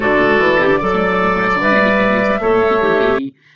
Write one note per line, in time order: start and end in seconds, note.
0.00 0.38 D3
0.00 0.59 F#4
0.00 0.79 A4
0.00 1.59 D5
0.38 0.78 E3
0.59 0.79 G4
0.79 1.61 F#3
0.79 1.60 A4
0.79 2.39 D5
1.60 2.39 G3
1.60 2.40 B4
1.60 3.19 E5
2.39 3.19 A3
2.39 2.80 A4
2.39 3.19 C#5
2.80 3.19 G4